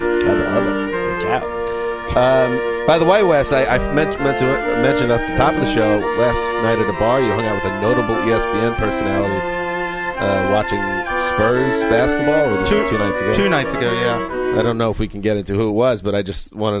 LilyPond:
<<
  \new Staff \with { instrumentName = "trumpet" } { \time 4/4 \tempo 4 = 130 ais'2 c''4 d''4~ | d''1 | dis''4 f''2 g''4~ | g''4 ais''2. |
a''2 g''2 | a''2 g''4 a''4 | g''4 a''8 g''8 fis''4. e''8 | d''4 cis''8 d''16 e''16 cis''4 b'4 | }
  \new Staff \with { instrumentName = "viola" } { \time 4/4 f'4 g'8 ais'4 a'8 ais'4~ | ais'1~ | ais'4 c''4 ais'2~ | ais'8 c''8 d''2 c''4~ |
c''4 d''2 c''4~ | c''1 | d''4 a'4. b'8 cis''4~ | cis''8 b'4 ais'16 gis'16 ais'4 fis'4 | }
  \new Staff \with { instrumentName = "cello" } { \time 4/4 d'2 f'2~ | f'1 | g'4 f'4 d'4 dis'4~ | dis'4 f'2 g'4 |
f'2. e'4 | f'2 c'4 f'4~ | f'4 e'4 d'4 cis'4 | d'8 fis'8 g'8 cis'8 fis'8 e'8 dis'4 | }
  \new Staff \with { instrumentName = "bassoon" } { \time 4/4 ais8 a8 g4 f4 ais4~ | ais2.~ ais8 a8 | g4 a4 ais4 dis8 f8 | g8 dis8 ais2 e'4 |
f'8 e'8 d'8 c'8 ais4 c'4 | f2 e'4 f'4 | b4 cis'4 d'4 ais4 | b4 e4 fis4 b,4 | }
>>